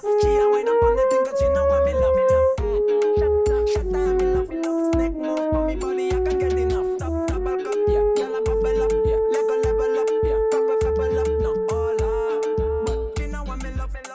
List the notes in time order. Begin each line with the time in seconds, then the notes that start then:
0.03 G#4
0.62 A#4
0.94 C5
1.29 C#5
1.92 C5
2.58 G#4
3.82 F#4
4.48 E4
5.12 D#4
5.74 F#4
7.02 E4
7.33 F#4
7.64 G#4
8.26 A4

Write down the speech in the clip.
She a wine up on the thing 'cause she know what me love. Mm. Shut down, me love. We love. Snake move on me body, I can't get enough. Top double cup, Couple couple up, no all up. But she know what me love.